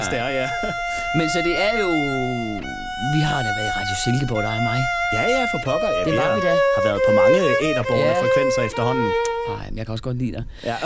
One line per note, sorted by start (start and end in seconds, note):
0.00 2.61 F5
2.63 4.34 F#5
4.34 5.64 F5
5.66 6.07 D#5
6.07 6.94 C#5
6.96 7.39 C5
7.39 7.61 C#5
7.61 7.83 D#5
7.83 8.70 C5
8.72 9.59 A#4